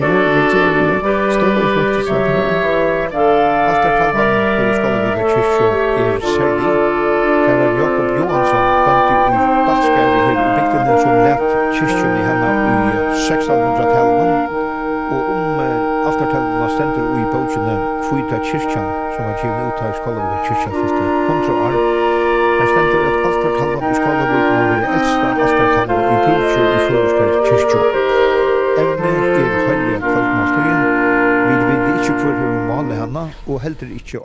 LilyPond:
<<
  \new Staff \with { instrumentName = "flute" } { \time 4/4 \tempo 4 = 58 d''2 e''4 f''4 | e''2 d''2 | g''2 f''4 g''4~ | g''4 f''4 g''2~ |
g''2.~ g''8 gis''8 | ais''2. g''4~ | g''4 f''8 dis''8 d''4 c''4~ | c''4 ais'2. | }
  \new Staff \with { instrumentName = "oboe" } { \time 4/4 a'4 b'4 cis''4 d''4~ | d''4 cis''4 a'2 | d''4 c''4. ais'4.~ | ais'1~ |
ais'1~ | ais'4 d''2 ais'4 | dis''8 d''8 c''4. ais'4. | a'4 f'2. | }
  \new Staff \with { instrumentName = "clarinet" } { \time 4/4 fis'4 g'2 a'4 | ais'4 a'8 g'8 f'2~ | f'4 dis'4. d'8 dis'4~ | dis'4. d'8 dis'2~ |
dis'1 | f'2. dis'8 f'8 | dis'4 f'4. g'16 gis'16 g'4 | f'8 dis'8 d'2. | }
  \new Staff \with { instrumentName = "bassoon" } { \time 4/4 d'4 g4 fis8 e8 d4 | g4 a4 d4 d'8 c'8 | b4 c'8 ais8 gis8 ais8 dis8 f8 | g8 dis8 ais4 dis2~ |
dis2 dis'2 | d'4 ais2 dis'8 d'8 | c'8 ais8 a4 ais4 dis4 | f4 ais,2. | }
>>